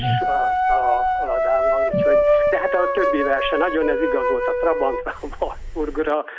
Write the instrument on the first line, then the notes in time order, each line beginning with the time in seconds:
flute
0.00 F#5
1.26 E5
1.90 D5
2.52 C#5
3.79 B4